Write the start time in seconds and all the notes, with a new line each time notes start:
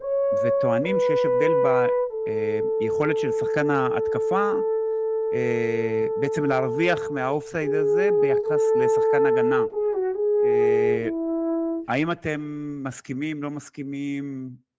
0.00 C#5
0.83 B4
2.10 A4
7.61 G#4
8.43 A4
9.72 G#4
9.93 F#4
10.14 G#4
11.01 E4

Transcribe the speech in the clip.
וטוענים שיש הבדל ביכולת של שחקן ההתקפה אה, בעצם להרוויח מה offside הזה ביחס לשחקן הגנה. אה, האם אתם מסכימים, לא מסכימים?